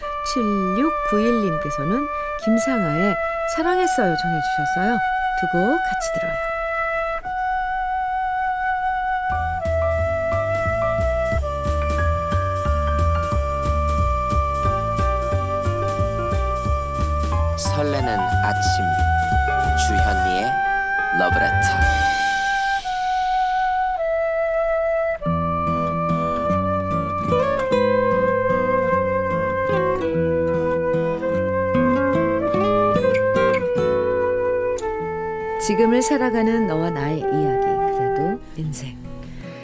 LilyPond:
\new Staff \with { instrumentName = "flute" } { \time 4/4 \tempo 4 = 50 d''2 e''4 fis''4~ | fis''4 e''4 fis''2 | e''4. d''2~ d''8~ | d''2. fis''4~ |
fis''4 g''2 fis''4 | e''4 d''2 c''4~ | c''4 b'4 c''4 d''8 c''8 | b'4 a'2 g'4 | }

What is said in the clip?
7691님께서는 김상아의 사랑했어요 정해 주셨어요. 두 곡 같이 들어요. 설레는 아침 주현미의 러브레터 지금을 살아가는 너와 나의 이야기 그래도 인생